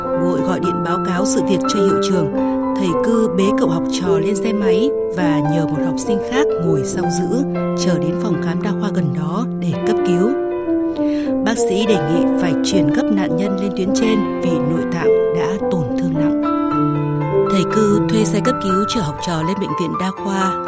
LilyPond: \new Staff \with { instrumentName = "tuba" } { \time 4/4 \tempo 4 = 104 c'4 f4 c'4 g4 | c'4 b4 c'4 g4 | a4 d'4 c'8 ais8 a8 g8 | f1~ |
f4 f'4. e'8 d'8 c'8 | ais4 c'4 d'4 b4 | c'4 b4 a4 b8 c'8 | d'4 d4 g4 e4 | }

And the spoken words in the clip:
vội gọi điện báo cáo sự việc cho hiệu trường. Thầy Cư bế cậu học trò lên xe máy và nhờ một học sinh khác ngồi sau giữ, chờ đến phòng khám đa khoa gần đó để cấp cứu. Bác sĩ đề nghị phải chuyển gấp nạn nhân lên tuyến trên vì nội tạng đã tổn thương nặng. Thầy Cư thuê xe cấp cứu chở học trò lên bệnh viện đa khoa